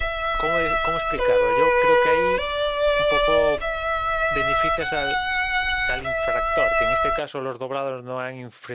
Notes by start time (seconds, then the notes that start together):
0.00 E5
1.18 B4
2.37 D5
3.61 E5
4.79 F#5
6.04 E5